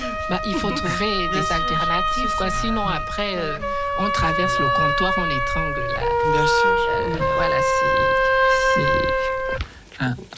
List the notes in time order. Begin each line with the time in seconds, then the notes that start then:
0.00 D#5
3.59 C#5
6.00 A#4
7.19 C5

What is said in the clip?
bah, il faut trouver des alternatives, quoi. Sinon, après, euh, on traverse le comptoir, on étrangle là. Bien sûr. voilà, c'est. Ah.